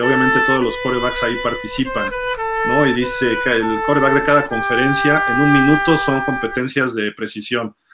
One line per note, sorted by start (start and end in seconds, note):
0.01 0.60 A4
0.60 1.80 B4
1.84 2.10 C5
2.10 2.37 B4
2.37 2.97 A4
3.01 3.60 B4
3.60 4.49 A4
4.49 6.59 G4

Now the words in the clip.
Obviamente todos los corebacks ahí participan. ¿no? Y dice que el coreback de cada conferencia en un minuto son competencias de precisión.